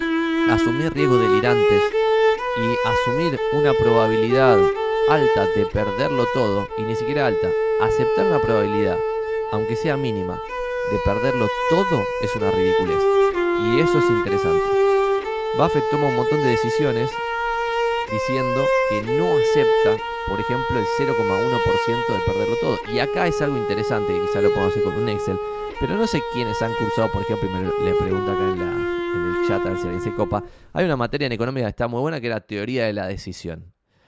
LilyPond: \new Staff \with { instrumentName = "violin" } { \time 4/4 \tempo 4 = 63 e'4 fis'8 gis'8 a'8 b'4 a'8~ | a'8 g'8 a'4 b'4 a'4~ | a'2. b'4~ | b'4 a'8 g'8 f'4 g'4 |
a'2 ais'4 c''4 | a'4 ais'2. | gis'2. ais'4~ | ais'4 gis'8 fis'8 f'2 | }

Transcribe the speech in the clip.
asumir riesgos delirantes y asumir una probabilidad alta de perderlo todo, y ni siquiera alta, aceptar una probabilidad, aunque sea mínima, de perderlo todo es una ridiculez. Y eso es interesante. Buffett toma un montón de decisiones diciendo que no acepta, por ejemplo, el 0,1% de perderlo todo. Y acá es algo interesante que quizás lo podemos hacer con un Excel, pero no sé quiénes han cursado, por ejemplo, y me le pregunta acá en el chat a ver si alguien se copa. Hay una materia en economía que está muy buena que era teoría de la decisión.